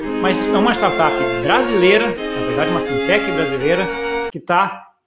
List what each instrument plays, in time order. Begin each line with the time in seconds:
0.00 cello G#3, viola C4, violin D#4 G#4
0.71 cello A3, viola F4, violin C5 F5
1.42 cello A#3, violin A#4 C#5
2.16 cello C4, viola D#4, violin G#4 D#5
2.85 viola C#4, cello C#4, violin F5
3.58 cello A#3, violin A#4 F#5